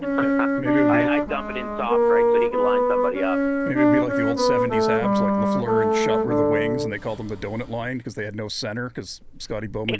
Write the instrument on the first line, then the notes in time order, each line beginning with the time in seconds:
bassoon
0.00 C#4
0.63 D4
1.26 G#3
1.87 A#3
2.50 B3
3.13 C#4
3.74 D4
4.07 C#4
4.35 B3
4.69 A3
5.01 G3
5.64 A3
6.26 D3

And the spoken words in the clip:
Yeah, maybe it would be I, I'd dump it in soft, right, so he could line somebody up. maybe it'd be like the old '70s Habs, like Lafleur and Shutt were the wings, and they called them the donut line because they had no center because Scotty Bowman